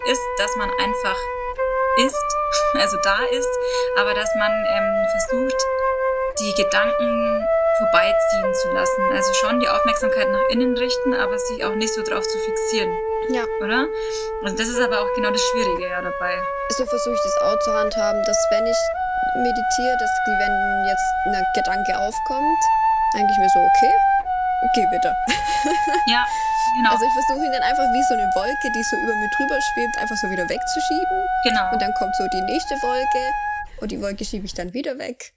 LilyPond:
\new Staff \with { instrumentName = "flute" } { \time 4/4 \tempo 4 = 57 b'4. c''8 d''4 b'4 | e''4 c''4 d''4 e''4 | c''4 d''8 c''8 b'4 a'4~ | a'2 b'4 cis''4 |
d''4 e''4 fis''2~ | fis''4 a''4 g''4 fis''4 | gis''4 a''4 fis''4 gis''4~ | gis''4 fis''2 gis''4 | }